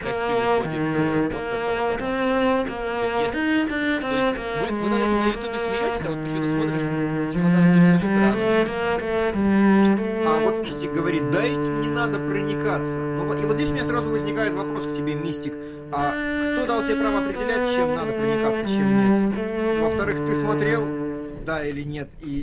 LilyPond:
\new Staff \with { instrumentName = "cello" } { \time 4/4 \tempo 4 = 90 ais4 dis4 ais4 c'4 | ais4 dis'8 d'8 c'8 ais8 gis4 | ais4 dis2 f4 | g8 a8 ais8 a8 g4 a4 |
d1~ | d1 | d'4 cis'4 b4 a4 | g4 a4 d2 | }